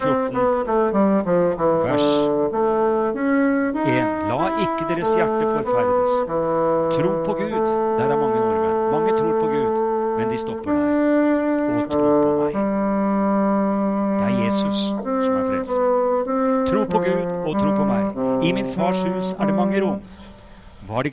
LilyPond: \new Staff \with { instrumentName = "bassoon" } { \time 4/4 \tempo 4 = 96 c'8 b8 a8 g8 f8 e8 d4 | a4 cis'4 dis'4 e'4 | a4 b4 e2 | a1~ |
a4 d'2 d4 | g1 | c'4 b4 c'4 f4 | g4 c4 fis4 g4 | }